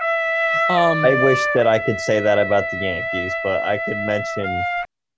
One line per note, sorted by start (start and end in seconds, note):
0.00 0.76 E5
0.76 1.57 D5
1.60 4.43 E5
4.43 4.84 F5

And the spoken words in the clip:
Um, I wish that I could say that about the Yankees, but I could mention